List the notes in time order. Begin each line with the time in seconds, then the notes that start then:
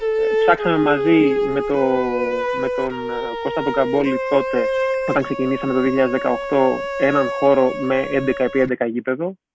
0.00 A4
0.58 G#4
1.74 B4
2.89 A#4
4.03 C5
5.21 C#5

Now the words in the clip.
Ε, ψάξαμε μαζί με, το, με τον ε, Κώστα τον Καμπόλη τότε όταν ξεκινήσαμε το 2018 έναν χώρο με 11x11 γήπεδο,